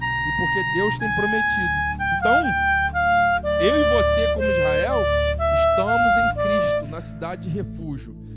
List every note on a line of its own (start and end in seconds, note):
0.00 0.98 A#5
0.99 1.96 G#5
1.98 2.20 G5
2.20 2.42 F5
2.42 2.91 G5
2.92 3.41 F5
3.42 4.37 D5
4.37 4.86 C5
4.88 5.37 D5
5.37 5.85 E5
5.85 6.34 F5
6.35 6.84 D5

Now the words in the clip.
E porque Deus tem prometido. Então, eu e você, como Israel, Estamos em Cristo, na cidade de refúgio.